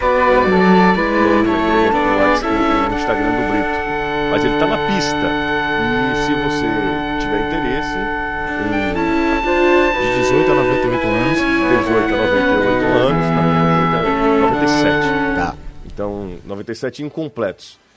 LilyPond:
<<
  \new Staff \with { instrumentName = "oboe" } { \time 4/4 \tempo 4 = 124 d''2. cis''4 | d''4 e''4 fis''2~ | fis''1~ | fis''1~ |
fis''2 g''8 a''4.~ | a''2~ a''8 gis''4.~ | gis''8 fis''2~ fis''8 e''4~ | e''2 fis''2 | }
  \new Staff \with { instrumentName = "flute" } { \time 4/4 b'4 a'4 b'4 a'4~ | a'8 gis'8 a'2.~ | a'1~ | a'1~ |
a'2.~ a'8 c''8~ | c''8 b'2. cis''8~ | cis''4 b'4. a'8 gis'4~ | gis'4 a'2. | }
  \new Staff \with { instrumentName = "viola" } { \time 4/4 fis'2 e'2 | d'4 e'4 d'2~ | d'1~ | d'1~ |
d'2~ d'8 e'4 f'8~ | f'8 fis'2 e'4.~ | e'4. cis'8 dis'4 b4~ | b4 cis'4 d'4 cis'4 | }
  \new Staff \with { instrumentName = "cello" } { \time 4/4 b4 fis4 gis4 a4 | b4 cis'4 d'2 | d1~ | d1~ |
d4. d'4 cis'4 d'8~ | d'8 dis'2 e'8 dis'8 cis'8 | b8 a8 b4 b,4 e4~ | e4 a4 d2 | }
>>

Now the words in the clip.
É, não, não lembro o, o, o Instagram do Brito. Mas ele tá na pista. E se você tiver interesse em De 18 a 98 anos. De 18 a 98 anos. Não, 98 é 97. Tá. Então, 97 incompletos.